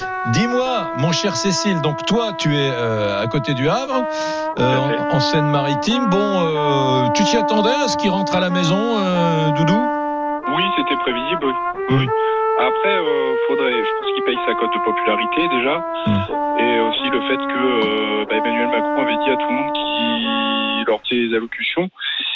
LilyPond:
\new Staff \with { instrumentName = "trombone" } { \time 4/4 \tempo 4 = 92 fis'4 e'2.~ | e'2 dis'4 d'4~ | d'4 cis'4 d'2~ | d'4 cis'4 d'2 |
f'4 e'8 f'8 g'8 a'4. | ais'4 a'8 g'8 f'2 | e'4 d'4 cis'2 | d'2. cis'4 | }